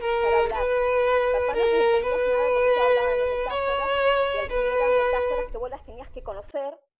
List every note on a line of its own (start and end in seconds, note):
0.00 0.50 A#4
0.54 1.53 B4
1.53 2.02 A#4
2.02 3.49 B4
3.49 4.48 C#5
4.49 5.48 B4